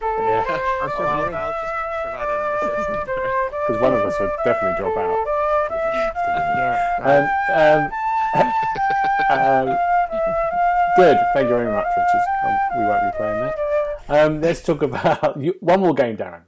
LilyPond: \new Staff \with { instrumentName = "flute" } { \time 4/4 \tempo 4 = 137 a'4 c''4 d''4 e''4~ | e''4 d''2 c''4 | d''2 e''4 a'4 | d''4 e''4 f''2 |
g''2 a''2 | g''2 f''4 e''4 | f''2 d''8 dis''8 f''4 | g''4 f''4 dis''4 d''4 | }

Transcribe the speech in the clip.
Yeah, I'll oh, I'll. I'll just provide analysis. Don't worry. because one of us would definitely drop out. It's probably me. It's going to be me. Yeah. Um, um, um, good. Thank you very much, Richard. Um, we won't be playing that. Um, let's talk about you, one more game, Darren.